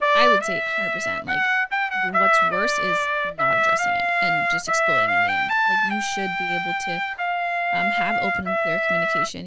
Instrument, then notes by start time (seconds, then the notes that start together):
trumpet
0.01 D5
0.40 E5
1.26 F#5
1.70 G5
1.91 F#5
2.13 E5
2.50 D5
3.37 E5
3.78 F5
4.66 E5
5.07 F5
5.28 G5
5.49 A5
5.90 G5
7.18 F5
8.45 E5